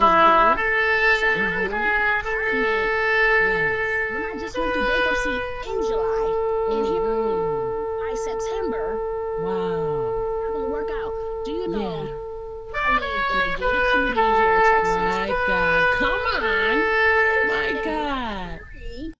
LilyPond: \new Staff \with { instrumentName = "oboe" } { \time 4/4 \tempo 4 = 106 e'4 a'2 gis'4 | a'1 | b'2 a'2~ | a'1~ |
a'1~ | a'2~ a'8 d''8 cis''4 | b'4 a'2 b'4~ | b'4 a'2. | }